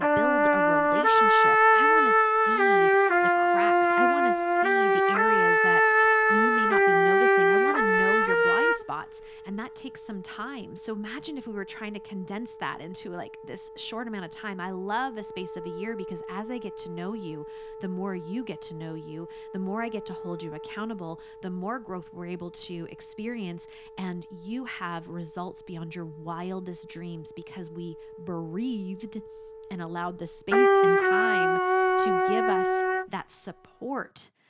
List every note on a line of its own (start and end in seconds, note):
0.01 1.03 D4
1.03 2.58 A4
2.58 3.09 G4
3.09 4.64 F4
4.64 5.16 G4
5.17 6.71 A4
6.71 7.74 G4
7.75 8.27 A4
8.27 8.78 A#4
8.78 30.50 A4
30.51 31.01 G4
31.01 33.08 F#4